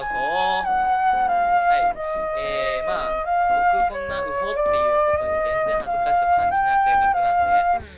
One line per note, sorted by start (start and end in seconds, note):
0.00 0.63 G#5
0.63 1.27 F#5
1.27 1.93 F5
1.94 3.25 D#5
3.25 3.90 F5
3.92 4.56 C#5
4.56 5.16 D5
5.16 5.81 D#5
5.85 6.50 F5
6.51 7.13 G5
7.13 7.78 F5